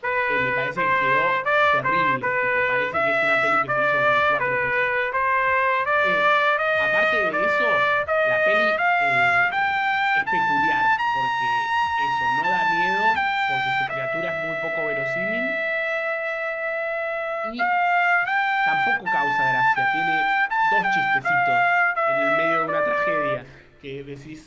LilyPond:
\new Staff \with { instrumentName = "trumpet" } { \time 4/4 \tempo 4 = 82 b'4 c''4 d''8 c''8 b'4 | e''4 d''4 b'4 c''4 | d''4 dis''4 d''4 dis''4 | f''4 g''4 a''4 ais''4~ |
ais''4 a''4 g''4 e''4~ | e''1 | f''4 g''4 a''4 g''4 | a''8 g''8 f''4 e''4 d''4 | }